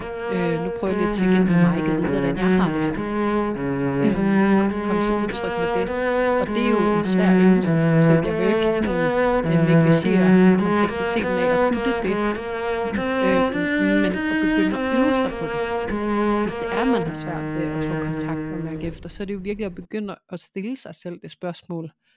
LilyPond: \new Staff \with { instrumentName = "cello" } { \time 4/4 \tempo 4 = 102 ais4. gis8 fis8 f8 dis8 cis8 | fis8 dis8 gis4 cis4 g4 | gis4 ais4 b4 gis4 | fis4 e4 a4 b4 |
e4 fis4 gis8 ais8 b4 | ais8 gis8 ais4 c'4 d'4 | dis'4 c'4 ais4 gis4 | ais4 dis2. | }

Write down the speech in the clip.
øh, nu prøver jeg lige at tjekke ind med mig, og vide, hvordan jeg har det her. Ja. Øhm, og så komme til udtryk med det. Og det er jo en svær øvelse, så jeg vil jo ikke sådan øh, negligere kompleksiteten af at kunne det, mm. øhm, men at begynde at øve sig på det. Hvis det er, at man har svært ved at få kontakt og mærke efter, så er det jo virkelig at begynde at stille sig selv det spørgsmål,